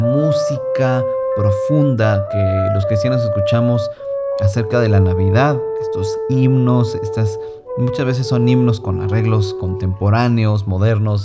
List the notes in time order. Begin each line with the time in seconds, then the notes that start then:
0.00 D5
0.55 C5
2.00 D5
2.26 E5
2.82 D5
3.96 C#5
4.54 A4
7.65 B4
8.22 A4
8.78 F#4